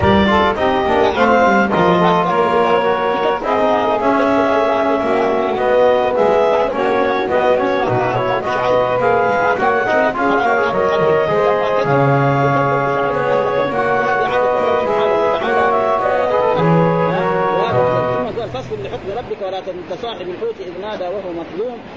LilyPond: <<
  \new Staff \with { instrumentName = "clarinet" } { \time 4/4 \tempo 4 = 105 d''4 dis''4 f''4 dis''4 | cis''2 dis''4 e''4~ | e''4.~ e''16 dis''4 e''4 cis''16~ | cis''8. dis''8 cis''8 b'8 cis''8 dis''4 f''16~ |
f''8. fis''4 f''4 dis''4~ dis''16~ | dis''8. f''2~ f''16 cis''4 | fis''4 dis''4 e''4 fis''8 e''8 | dis''4 cis''2 dis''4 | }
  \new Staff \with { instrumentName = "saxophone" } { \time 4/4 ais'8 a'8 g'4 c''4 ais'8 a'8 | ais'2 gis'2~ | gis'8. fis'2 gis'4 fis'16~ | fis'2~ fis'8. b'4~ b'16~ |
b'8. cis''8 dis''8 gis'8 cis''4. c''16~ | c''8. cis''2.~ cis''16~ | cis''4 b'2 cis''4~ | cis''8 b'4. ais'4 b'4 | }
  \new Staff \with { instrumentName = "trombone" } { \time 4/4 g'8 f'8 dis'8 d'8 c'4 f'4~ | f'4 fis'4 e'16 dis'8. cis'4~ | cis'4.~ cis'16 b2 cis'16~ | cis'8. b8 cis'8 dis'8 e'8 fis'4 gis'16~ |
gis'8. fis'8 dis'8 f'8 fis'16 gis'16 ais'4 gis'16~ | gis'1 | fis'2 gis'4 fis'4~ | fis'8 gis'16 a'16 gis'4 fis'2 | }
  \new Staff \with { instrumentName = "double bass" } { \time 4/4 g4 c'8 ais8 a8 g8 f4 | ais2 c'4 cis'4~ | cis'8. ais4 b4 gis4 ais16~ | ais8. b4 b,4 b4 ais16~ |
ais16 gis8 ais8 c'8 cis'8 ais8 fis8 dis8 gis16~ | gis8. cis2~ cis16 b4 | ais4 b8 ais8 gis4 ais4 | b4 e4 fis4 b,4 | }
>>